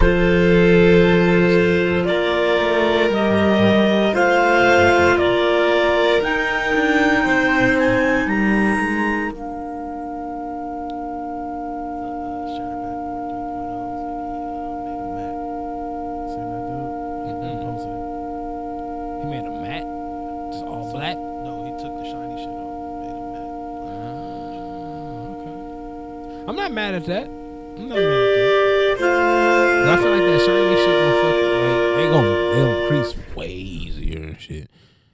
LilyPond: <<
  \new Staff \with { instrumentName = "clarinet" } { \time 4/4 \tempo 4 = 58 c''2 d''4 dis''4 | f''4 d''4 g''4. gis''8 | ais''4 f''2.~ | f''1~ |
f''1~ | f''1~ | f''2. d''4 | f''4 d''2. | }
  \new Staff \with { instrumentName = "violin" } { \time 4/4 a'2 ais'2 | c''4 ais'2 c''4 | ais'1~ | ais'1~ |
ais'1~ | ais'1~ | ais'1 | c''4 ais'2. | }
  \new Staff \with { instrumentName = "clarinet" } { \time 4/4 f'2. g'4 | f'2 dis'2~ | dis'4 d'2.~ | d'1~ |
d'1~ | d'1~ | d'2. g'4 | f'1 | }
  \new Staff \with { instrumentName = "cello" } { \time 4/4 f2 ais8 a8 g4 | a4 ais4 dis'8 d'8 c'4 | g8 gis8 ais2.~ | ais1~ |
ais1~ | ais1~ | ais1 | a4 ais2. | }
>>